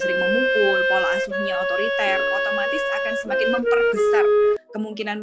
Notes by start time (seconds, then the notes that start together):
0.00 C5
1.30 C#5
3.28 C5
3.62 A#4
3.94 G#4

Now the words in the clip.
sering memukul, pola asuhnya otoriter, otomatis akan semakin memperbesar kemungkinan